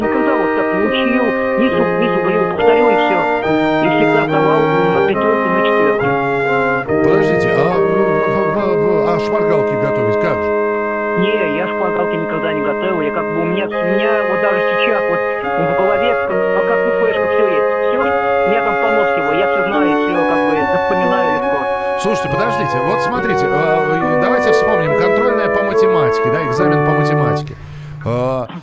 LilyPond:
<<
  \new Staff \with { instrumentName = "trumpet" } { \time 4/4 \tempo 4 = 70 dis''2. f''4 | g''8 f''8 g''4 dis''4 f''4 | dis''4 cis''4 c''2~ | c''1 |
dis''2 f''4 dis''4~ | dis''4 f''2 fis''8 gis''8 | a''4 gis''2 fis''4 | d''4 e''8 d''8 cis''4 d''4 | }
  \new Staff \with { instrumentName = "horn" } { \time 4/4 ais'4 c''2 ais'4~ | ais'8 gis'8 ais'4 gis'2 | g'8 gis'8 ais'4 gis'2~ | gis'1 |
c''2 cis''2 | c''4 cis''2 a'8 b'8 | cis''2~ cis''8 b'8 ais'4 | b'2 a'2 | }
  \new Staff \with { instrumentName = "trombone" } { \time 4/4 g'2 gis'4 d'4 | dis'4 cis'4 c'4 cis'8 c'8 | ais4 dis'2.~ | dis'1 |
gis'2. ais'4 | gis'2. fis'4~ | fis'2 f'4 fis'4~ | fis'4 e'2 fis'4 | }
  \new Staff \with { instrumentName = "tuba" } { \time 4/4 dis'4 c'4 f4 ais4 | dis4. f16 g16 gis4 cis4 | dis8 f8 g4 gis2~ | gis1~ |
gis2 cis'4 fis4 | gis4 cis'2 d'4 | cis'8 b8 cis'4 cis4 fis4 | b8 a8 gis4 a4 d4 | }
>>